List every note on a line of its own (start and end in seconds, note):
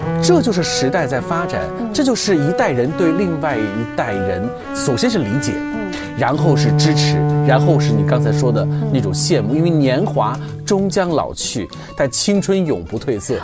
0.00 0.57 E3
0.57 1.15 B3
1.17 2.32 F#3
2.32 2.88 B3
2.88 3.44 C#4
3.44 4.01 D4
4.03 4.61 B3
4.63 5.19 C#4
5.19 6.34 D4
6.34 10.95 D3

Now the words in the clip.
这就是时代在发展，这就是一代人对另外一代人，首先是理解，嗯，然后是支持，然后是你刚才说的那种羡慕。因为年华终将老去，但青春永不褪色。